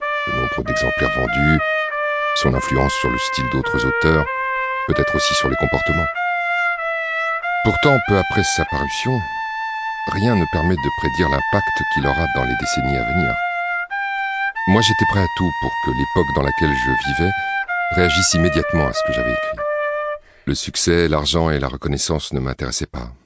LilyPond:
\new Staff \with { instrumentName = "trumpet" } { \time 4/4 \tempo 4 = 95 d''4 dis''4 f''8 dis''8 d''4 | c''4.~ c''16 ais'4 c''4 d''16~ | d''8. e''4 f''4 e''4 f''16~ | f''8. g''4 a''2~ a''16~ |
a''4 ais''4 a''4 g''4 | f''2 g''4 a''4 | ais''2 a''4 g''4 | f''4 dis''8 d''8 dis''4 d''4 | }